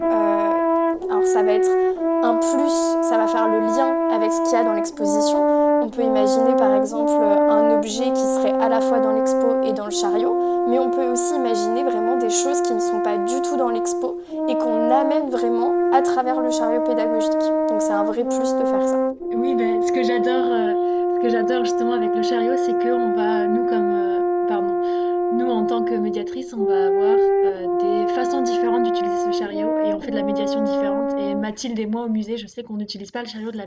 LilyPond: \new Staff \with { instrumentName = "horn" } { \time 4/4 \tempo 4 = 61 e'4 fis'4 e'2~ | e'4 d'4 c'4 d'4 | c'2 f'2~ | f'2~ f'8 dis'4 f'8~ |
f'8 dis'2 c'4 f'8~ | f'1~ | f'2. g'4 | f'2 dis'8 cis'4. | }